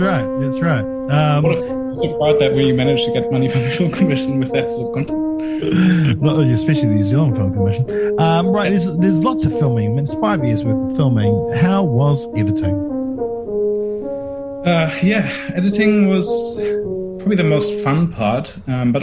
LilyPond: \new Staff \with { instrumentName = "tuba" } { \time 4/4 \tempo 4 = 107 c'2~ c'8 b8 c'8 ais8 | a4 ais2 c'4 | ais4 dis'4 dis4 dis'4 | d'4 c'8 ais8 gis4 ais4 |
dis'4 ais4 dis'8 d'8 c'4 | ais2 dis'8 d'8 c'8 ais8 | gis4 cis'2. | gis4 ais8 gis8 fis4 gis4 | }